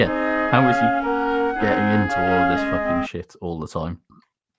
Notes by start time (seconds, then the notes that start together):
0.00 C4 D#4 G#4 D#5
0.50 C#4 F5
1.02 A#3 A#4 F#5
1.55 C4 D#4 G#4
2.06 C#4 F5
2.55 G#3 D#5
2.81 C4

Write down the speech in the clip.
Yeah, how is he getting into all of this fucking shit all the time?